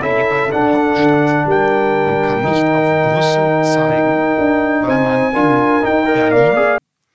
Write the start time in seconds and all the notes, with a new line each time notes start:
0.00 C#4 E4 A4 E5
0.51 D4 F#5
0.96 D3
1.45 G3 A#4 G5
2.42 D#3 D#4
3.87 D#4
4.37 D4
4.84 C4 C5 G#5
5.32 D4 F4 A#4
5.81 D#4 G5
6.05 A#4 D#5
6.30 A#3 D5 F5
6.55 G#4